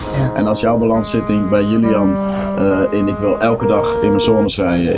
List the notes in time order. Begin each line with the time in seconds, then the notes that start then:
0.01 G#2
0.92 G#3
1.82 G3
2.68 G#3
3.58 A#3